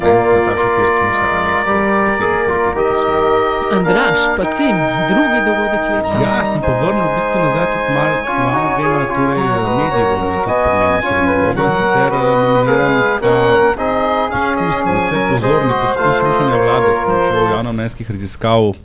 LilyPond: <<
  \new Staff \with { instrumentName = "oboe" } { \time 4/4 \tempo 4 = 109 d''1~ | d''4 dis''2 f''4 | g''2. ais''4 | gis''1~ |
gis''4 ais''2 gis''4~ | gis''4 fis''4 dis''4 f''4 | fis''4 dis''4 f''8 dis''8 gis''4 | dis''4 f''8 dis''8 cis''4 c''4 | }
  \new Staff \with { instrumentName = "flute" } { \time 4/4 f'4 ais'2.~ | ais'1~ | ais'1 | c''2. cis''4~ |
cis''4. b'8 cis''8 ais'8 dis''4 | cis''8 b'8 ais'4 b'2 | ais'4 gis'2~ gis'8 ais'8 | c''2~ c''8 ais'4 a'8 | }
  \new Staff \with { instrumentName = "trombone" } { \time 4/4 ais4 f'2 g'4 | gis'8 f'8 g'2 d'4 | dis'1~ | dis'2. f'8 fis'8 |
gis'8 f'8 fis'2. | f'4 fis'2 gis'4 | cis'4 dis'4 cis'2 | gis'8 fis'8 f'2. | }
  \new Staff \with { instrumentName = "bassoon" } { \time 4/4 ais,4 ais4 gis4 g4 | ais4 dis2 ais4 | dis'2. g4 | gis2. cis'8 dis'8 |
f'8 cis'8 fis8 gis8 ais8 fis8 b4 | cis'4 fis4 b4 ais16 gis8. | ais4 c'4 cis'4 f8 fis8 | gis4 a4 ais4 f4 | }
>>